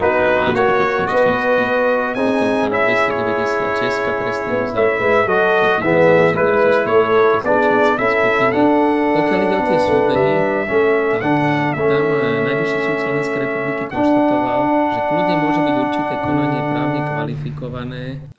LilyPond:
<<
  \new Staff \with { instrumentName = "trumpet" } { \time 4/4 \tempo 4 = 111 b'4 cis''4 dis''2 | gis''4 e''8. cis''2~ cis''16~ | cis''8. e''4 dis''4 e''4 b'16~ | b'8. cis''4 d''4 e''4 fis''16~ |
fis''2~ fis''8. e''4~ e''16~ | e''8. fis''4 e''2~ e''16~ | e''4.~ e''16 fis''2~ fis''16~ | fis''1 | }
  \new Staff \with { instrumentName = "horn" } { \time 4/4 fis'2 b'2 | gis'1~ | gis'8. cis''8 b'8 a'4 gis'4 b'16~ | b'8. a'4 gis'4 a'4~ a'16~ |
a'4.~ a'16 b'2 a'16~ | a'1~ | a'1~ | a'1 | }
  \new Staff \with { instrumentName = "trombone" } { \time 4/4 dis'4 fis'2. | dis'4 e'2.~ | e'4.~ e'16 fis'4 b4 e'16~ | e'4.~ e'16 d'4 e'4 d'16~ |
d'2.~ d'8. cis'16~ | cis'8. d'4 cis'2~ cis'16~ | cis'4.~ cis'16 d'2~ d'16~ | d'1 | }
  \new Staff \with { instrumentName = "tuba" } { \time 4/4 b4 ais4 b2 | c'4 cis'2.~ | cis'16 b8 a8 gis8 fis4 e4 gis16~ | gis8. a4 b4 cis'4 d'16~ |
d'4~ d'16 cis'8 b8 a8 g4 a16~ | a8. d4 a2~ a16~ | a4.~ a16 d'2~ d'16~ | d'2 d2 | }
>>